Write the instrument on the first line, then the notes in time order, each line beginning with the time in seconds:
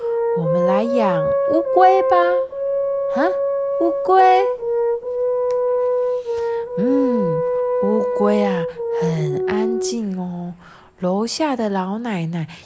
horn
0.00 A#4
0.42 C5
0.82 C#5
1.64 C5
2.49 C#5
4.16 B4
4.58 A#4
5.02 B4
6.25 A#4
6.66 B4
8.75 A#4
9.14 F#4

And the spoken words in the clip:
我们来养乌龟吧，哈，乌龟。嗯，乌龟啊，很安静哦。楼下的老奶奶